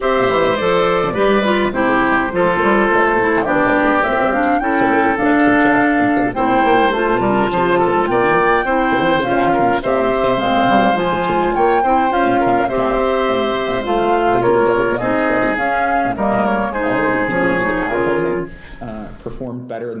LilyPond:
<<
  \new Staff \with { instrumentName = "flute" } { \time 4/4 \tempo 4 = 104 e''4 d''2 c''4~ | c''2 d''4 e''8 f''8 | g''4 f''2 g''4 | a''2 g''2 |
f''4 e''4 f''4 gis''4 | g''4 f''4 e''2 | f''4 cis''4 dis''4 f''4 | dis''8 cis''8 c''4 cis''4 ais'4 | }
  \new Staff \with { instrumentName = "oboe" } { \time 4/4 c''2 b'4 g'4 | a'2 g'2 | a'2. c''4~ | c''8 ais'8 c''8 a'8 d''4 c''4~ |
c''8 ais'8 c''2. | cis''8 c''4 ais'8 c''2~ | c''4 ais'4 gis'2 | ais'4 gis'2. | }
  \new Staff \with { instrumentName = "clarinet" } { \time 4/4 g'4 a'4 g'8 f'8 e'4 | f'4. e'8 d'4 c'8 d'8 | e'4 d'2 e'4 | f'2. e'4 |
f'4 g'4 c'4 f'4~ | f'8 e'8 f'4 g'2 | f'2 dis'4 cis'4 | ais4 dis'4 cis'8 dis'8 f'4 | }
  \new Staff \with { instrumentName = "bassoon" } { \time 4/4 c'8 e8 f4 g4 c4 | f8 g8 a4 b4 c'4 | cis'4 d'2 c'8 ais8 | a8 g8 f4 ais4 c'4 |
cis'4 c'4 gis8 g8 f4 | ais8 c'8 cis'4 c'2 | a4 ais4 c'4 cis'4 | g4 gis4 f4 cis4 | }
>>